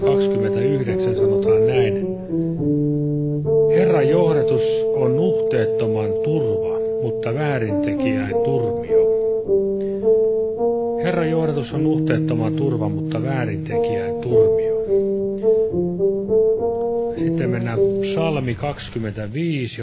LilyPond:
\new Staff \with { instrumentName = "tuba" } { \time 4/4 \tempo 4 = 105 g4. fis8 g8 a8 g8 fis8 | e8 d4. a2~ | a1~ | a4. d'8 c'8 ais4 a8~ |
a8 g4 a4 ais4.~ | ais8 dis2.~ dis8 | ais4 a4 g4 a8 f8 | g8 a8 ais4 e8 fis8 g4 | }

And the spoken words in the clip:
29 sanotaan näin. Herran johdatus on nuhteettoman turva, mutta väärintekijäin turmio. Herran johdatus on nuhteettoman turva, mutta väärintekijäin turmio. Sitten mennään psalmi 25,